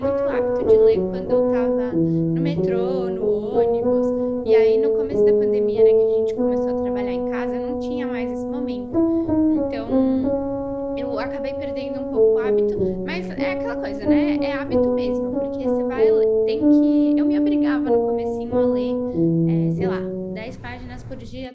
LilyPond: \new Staff \with { instrumentName = "tuba" } { \time 4/4 \tempo 4 = 94 cis'8 b8 a8 fis8 b4 e4 | fis4 gis8 ais8 b4 a4 | gis4 a4 b2~ | b2 e'8 dis'8 cis'8 c'8 |
cis'2. a8 gis8 | fis4 cis'4 d'8 cis'8 b4 | cis'8 b8 a4 d'2 | ais4 b4 e4 fis4 | }